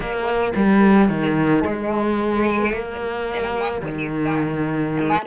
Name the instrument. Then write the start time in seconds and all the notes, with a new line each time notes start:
cello
0.00 A#3
0.55 G3
1.09 D#3
1.66 G#3
2.72 A#3
3.82 D#3